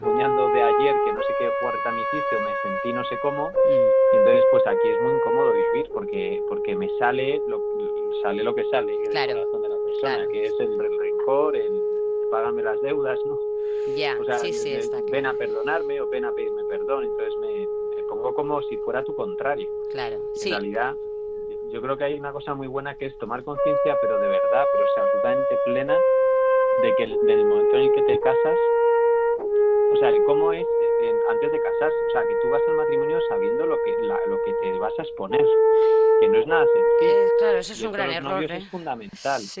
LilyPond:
\new Staff \with { instrumentName = "horn" } { \time 4/4 \tempo 4 = 51 gis'4 cis''2 c''4 | ais'4 gis'2.~ | gis'1~ | gis'1~ |
gis'1 | cis''2 c''4 gis'4 | ais'4 gis'4 ais'2~ | ais'2 a'4 ais'4 | }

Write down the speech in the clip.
Puñando de ayer que no sé qué jugarreta me hiciste, o me sentí no sé cómo, Mm, y entonces pues aquí es muy incómodo vivir porque porque me sale lo sale lo que sale del Claro. corazón de la persona, Claro. que es el, el rencor, el págame las deudas, ¿no? Ya, O sea, sí, sí, de- está ven claro. a perdonarme o ven a pedirme perdón, entonces me, me pongo como si fuera tu contrario. Claro, sí. En realidad, yo- yo creo que hay una cosa muy buena que es tomar conciencia, pero de verdad, pero o sea, absolutamente plena, de que el, del momento en el que te casas, o sea, el cómo es en- antes de casarse, o sea, que tú vas al matrimonio sabiendo lo que la- lo que te vas a exponer, que no es nada sencillo. Eh, claro, eso es Y un gran los error. novios ¿eh? es fundamental, Sí.